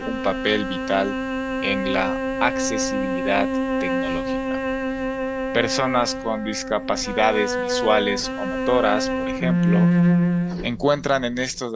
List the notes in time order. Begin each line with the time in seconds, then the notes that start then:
0.00 C4
7.04 B3
8.22 C4
9.40 F3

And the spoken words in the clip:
un papel vital en la accesibilidad tecnológica. Personas con discapacidades visuales o motoras, por ejemplo, encuentran en estos